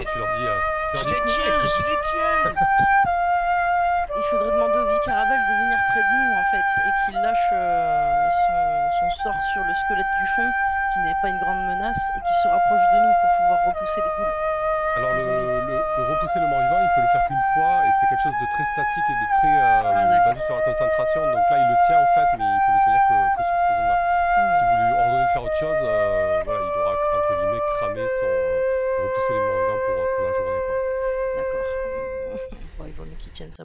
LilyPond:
\new Staff \with { instrumentName = "flute" } { \time 4/4 \tempo 4 = 59 dis''4 d''4 dis''8 g''8 f''4 | d''4 g''2 f''4~ | f''4 g''2. | f''4. dis''2~ dis''8 |
f''4 g''4 gis''4 g''8 f''8 | dis''4 f''4 g''4 f''4~ | f''4 dis''4 d''4. c''8~ | c''1 | }